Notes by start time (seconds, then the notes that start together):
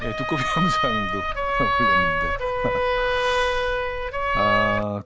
0.00 D#5
1.35 C#5
2.39 B4
4.12 C#5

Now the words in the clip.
예, 두꺼비 영상도 올렸는데 아